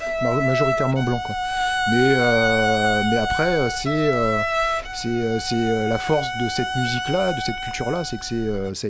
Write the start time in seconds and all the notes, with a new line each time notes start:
0.00 E5
0.95 F#5
3.85 E5
4.84 F#5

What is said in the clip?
majoritairement blanc. Quoi. Mais, mais après, c'est euh, euh, la force de cette musique-là, de cette culture-là, c'est que euh, ça a